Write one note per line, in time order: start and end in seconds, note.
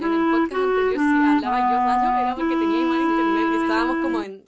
0.00 0.47 E4
0.51 0.95 F#4
0.95 1.41 D4
1.42 2.36 B3
2.37 4.24 E4